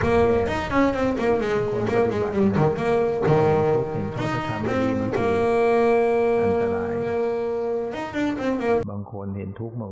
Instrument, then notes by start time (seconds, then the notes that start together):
double bass
0.02 A#3
0.47 D#4
0.70 C#4
0.93 C4
1.17 A#3
1.40 G#3
1.88 A#3
2.10 G#3
2.32 G3
2.56 D#3
2.76 A#3
3.26 D#3
4.18 D#4
4.66 C4
5.15 A#3
7.93 D#4
8.13 D4
8.38 C4
8.59 A#3